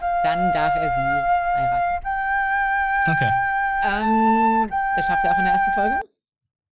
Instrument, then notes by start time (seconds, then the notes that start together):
flute
0.00 F5
2.03 G5
3.99 A5
4.70 G5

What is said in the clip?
dann darf er sie heiraten. Okay. Ähm, das schafft er auch in der ersten Folge.